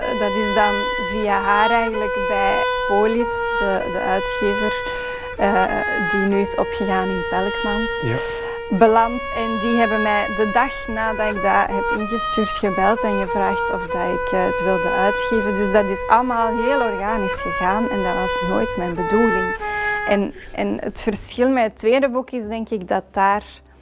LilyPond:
\new Staff \with { instrumentName = "oboe" } { \time 4/4 \tempo 4 = 95 b'2 ais'4 b'4~ | b'4 ais'4 b'2~ | b'8 ais'8 gis'4 ais'2~ | ais'2 cis''2~ |
cis''4. b'8 cis''8 ais'8 dis''4 | cis''8 b'8 ais'4 b'2~ | b'2 ais'4 b'8 cis''8 | b'2 a'4 gis'4 | }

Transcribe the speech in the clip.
dat is dan via haar eigenlijk bij Polis, de, de uitgever, eh, die nu is opgegaan in Pelkmans Ja. Beland. En die hebben mij de dag nadat ik dat heb ingestuurd gebeld en gevraagd of dat ik eh, het wilde uitgeven. Dus dat is allemaal heel organisch gegaan en dat was nooit mijn bedoeling. En, en het verschil met het tweede boek is denk ik dat daar